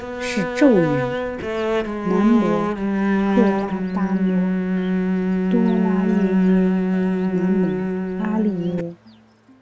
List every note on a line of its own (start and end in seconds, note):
0.00 1.38 B3
1.41 1.85 A3
1.85 2.76 G#3
2.76 3.68 G3
3.70 8.78 F#3